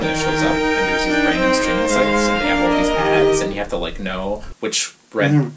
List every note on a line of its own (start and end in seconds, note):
0.00 0.55 D#3
0.00 2.41 D#4
0.00 1.34 A#4
0.00 1.88 G5
0.56 1.09 D#4
1.09 1.33 D4
1.33 1.60 C4
1.33 2.41 C5
1.61 1.88 A#3
1.88 2.40 G#3
1.88 2.69 F5
2.40 2.93 A#3
2.40 2.95 D4
2.40 3.48 A#4
2.70 3.50 D#5
2.96 3.50 D#3
2.96 3.52 G4